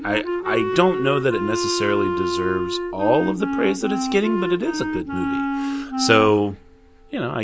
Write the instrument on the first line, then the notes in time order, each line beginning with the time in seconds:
clarinet
0.00 D#4
0.23 F4
0.41 F#4
1.28 F4
2.95 D#4
3.35 C#4
3.77 C4
4.20 F4
4.60 D#4
5.05 C#4
5.87 C4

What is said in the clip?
I, I don't know that it necessarily deserves all of the praise that it's getting, but it is a good movie. So, you know, I